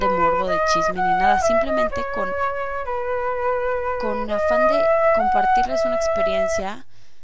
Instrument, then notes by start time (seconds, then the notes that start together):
flute
0.00 B4
0.46 D#5
0.95 F#5
1.42 E5
1.66 D#5
1.90 C#5
2.85 B4
4.27 D#5
4.72 E5
5.19 F#5
5.68 E5